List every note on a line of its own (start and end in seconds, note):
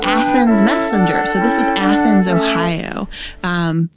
0.00 0.46 B3
0.00 0.44 D4
0.00 0.45 B4
0.00 0.46 G5
0.45 0.90 C#4
0.45 0.90 E4
0.45 2.67 A4
0.45 0.90 E5
0.90 1.35 D4
0.90 1.36 D4
0.90 1.34 F#5
1.35 1.79 C#4
1.35 1.79 E4
1.35 1.78 G5
1.78 2.24 D4
1.78 2.23 D4
1.78 2.22 F#5
2.23 2.68 A3
2.23 2.67 C#4
2.23 2.73 E5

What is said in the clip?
Athens Messenger. So this is Athens, Ohio, um,